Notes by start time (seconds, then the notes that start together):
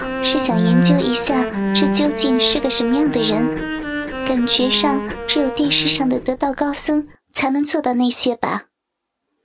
0.00 C4
0.50 F3
1.00 A#3
1.28 A3
1.52 G3
2.07 A3
2.56 A#3
3.06 D#3
3.59 D#4
3.82 D4
4.11 C4
4.38 A#3
4.59 G#3
5.12 A#3
5.64 D#3